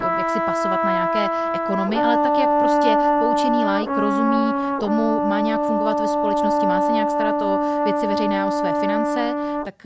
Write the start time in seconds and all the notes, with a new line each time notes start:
0.00 E4
1.94 D4
3.85 C#4
4.85 D4